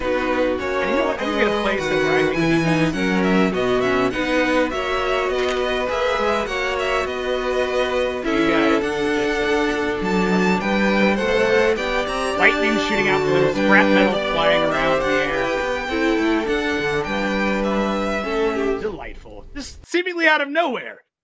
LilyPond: <<
  \new Staff \with { instrumentName = "violin" } { \time 4/4 \tempo 4 = 102 b'4 cis''4 dis''4 fis''4 | gis''4 fis''8 e''8 dis''8 e''8 fis''4 | e''4 dis''4 e''4 fis''8 e''8 | dis''2 e''4 fis''4~ |
fis''4 a''4 g''4 fis''4 | g''8 ais''8 a''2 g''4 | d''4 e''8 fis''8 g''2 | fis''4 g''4 e''2 | }
  \new Staff \with { instrumentName = "violin" } { \time 4/4 fis'2 b'2~ | b'4 ais'4 fis'4 b'4 | cis''4 b'2 cis''4 | b'2 a'2~ |
a'2 b'4 c''4 | d''2~ d''8 c''8 b'4 | d''4 c''4 b'4 a'4~ | a'4 b'2 a'8 g'8 | }
  \new Staff \with { instrumentName = "viola" } { \time 4/4 dis'4 cis'4 gis'4 fis'4 | e'8 dis'8 cis'4 b8 cis'8 dis'4 | fis'2 gis'4 fis'4~ | fis'2 e'4 d'4~ |
d'2. a'4 | g'2 fis'4 d'4 | g'2. e'4 | d'2. cis'4 | }
  \new Staff \with { instrumentName = "cello" } { \time 4/4 b4 ais4 gis4 dis4 | e4 fis4 b,4 b4 | ais4 b4 ais8 gis8 ais4 | b2 cis'4 d'4~ |
d'4 fis4 g4 a4 | b8 c'8 d'4 d4 g4 | b4 c'8 d'8 e'8 b8 c'8 a8 | d'8 d8 g2 a4 | }
>>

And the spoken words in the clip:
And you know what? I'm even gonna place it where I think would be best. And you guys in the distance see these dust devils start rolling in. Lightning shooting out for them, scrap metal flying around in the air. What the heck? Delightful. Just seemingly out of nowhere.